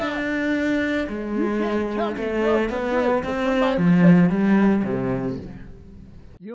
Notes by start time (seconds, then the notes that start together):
0.00 D4
1.08 G#3
2.16 A3
2.69 B3
3.23 C4
3.77 F3
4.29 G3
4.84 C3